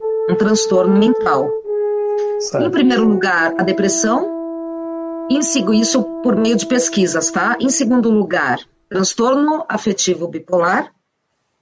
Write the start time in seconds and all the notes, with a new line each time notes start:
0.00 A4
1.64 G#4
2.52 F#4
3.35 E4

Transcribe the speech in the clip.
um transtorno mental. Certo. Em primeiro lugar, a depressão, em, isso por meio de pesquisas, tá? Em segundo lugar, transtorno afetivo bipolar.